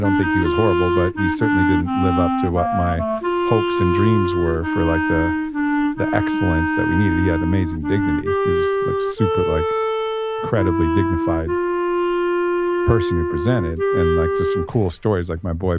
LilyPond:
\new Staff \with { instrumentName = "clarinet" } { \time 4/4 \tempo 4 = 131 d'8 dis'8 f'4. dis'8 d'4 | c'4. ais4 a8 f'4~ | f'2 dis'2 | d'4 dis'2.~ |
dis'4 d'4 g'2 | a'2. e'4~ | e'4 f'2.~ | f'2 g'2 | }